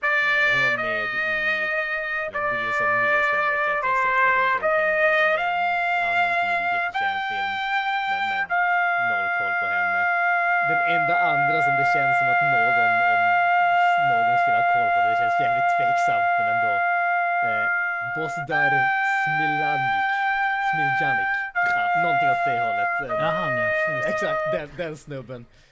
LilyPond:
\new Staff \with { instrumentName = "trumpet" } { \time 4/4 \tempo 4 = 78 d''4 dis''2 d''4~ | d''4 c''4 dis''4 f''4~ | f''4 g''2 f''4~ | f''1~ |
f''1~ | f''1 | g''1 | f''2 dis''2 | }